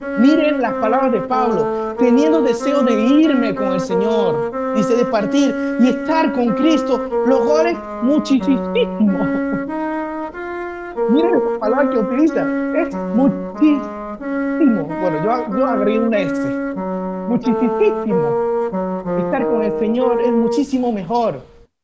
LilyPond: \new Staff \with { instrumentName = "bassoon" } { \time 4/4 \tempo 4 = 93 cis'4 c'4 a4 ais4 | c'4 cis'8 c'8 ais4 c'4 | cis'2 c'4 ais4 | gis4 fis4 cis'4 dis'4 |
f'4 ais4 c'4 cis'4 | fis4 gis4 cis'4 dis'4 | c'4 cis'4 fis4 a4 | ais4 fis8 f8 dis4 ais4 | }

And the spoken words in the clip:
Miren las palabras de Pablo, teniendo deseo de irme con el Señor, dice de partir y estar con Cristo, lo cual es muchísimo. Miren esa palabra que utiliza, es muchísimo. Bueno, yo, yo agregué una S, muchísimo. Estar con el Señor es muchísimo mejor,